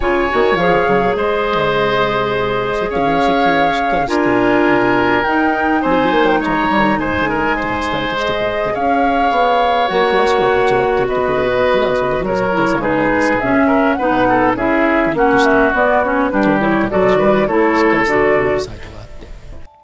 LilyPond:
<<
  \new Staff \with { instrumentName = "flute" } { \time 4/4 \tempo 4 = 103 gis''4 f''4 dis''2~ | dis''4 f''2 gis''4~ | gis''4 g''4 gis''8. g''16 ais''4 | gis''2 dis''4 f''4~ |
f''4 fis''2 dis''4~ | dis''4 cis''4 b'4 e''4 | fis''4 e''4 fis''8 e''8 d''8 cis''8 | b'8 cis''8 d''4 cis''4 d''4 | }
  \new Staff \with { instrumentName = "oboe" } { \time 4/4 cis''2 c''2~ | c''4 cis''2 ais'4~ | ais'2 c''4 cis''4 | c''8 ais'8 c''2 cis''4~ |
cis''2. b'4~ | b'4 ais'4 gis'4. ais'8 | b'8 a'8 gis'4 fis'2 | g'4 a'8 b'8 a'2 | }
  \new Staff \with { instrumentName = "clarinet" } { \time 4/4 f'8 fis'8 gis'2.~ | gis'2. f'4~ | f'4 dis'2.~ | dis'2 gis'2~ |
gis'4 fis'2.~ | fis'4. e'8 dis'4 cis'4 | dis'4 e'4 cis'4 b8 cis'8 | d'8 e'8 fis'4 e'4 fis'4 | }
  \new Staff \with { instrumentName = "bassoon" } { \time 4/4 cis8 dis8 f8 fis8 gis2~ | gis4 cis'2 d'4~ | d'4 dis'4 c'8 ais8 gis8 g8 | gis2. cis'4 |
b4 ais2 b4~ | b4 fis4 gis4 cis'4 | b4 cis'4 ais4 b4 | g4 fis8 g8 a4 d4 | }
>>